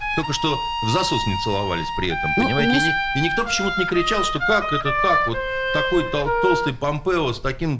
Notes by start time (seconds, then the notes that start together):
0.00 G#5
0.22 A#5
2.09 G5
3.45 F5
3.93 D#5
4.39 F5
4.60 D#5
4.84 D5
5.33 C5
6.25 A#4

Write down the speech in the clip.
только что в засос не целовались при этом, Ну, понимаете? ну, И, ни- и никто почему-то не кричал, что как это так, вот такой тол- толстый Помпео с таким